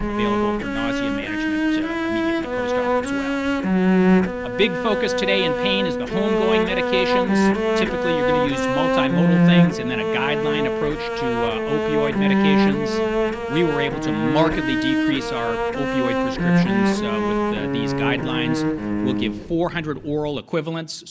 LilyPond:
\new Staff \with { instrumentName = "cello" } { \time 4/4 \tempo 4 = 99 gis4 cis'4 dis'4 e'4 | b4 cis'4 fis4 b4~ | b2 a4 b4 | g8 a8 b4 c'4 f4 |
a2 ais4 a4 | g4 a4 ais4 dis4 | dis'4 ais4 c'4 f8 g8 | gis4 cis4 dis4 gis,4 | }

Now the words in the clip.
available for nausea management uh, immediately post op as well. A big focus today in pain is the home-going medications. Typically, you're going to use multimodal things and then a guideline approach to uh, opioid medications. We were able to markedly decrease our opioid prescriptions uh, with uh, these guidelines. We'll give 400 oral equivalents,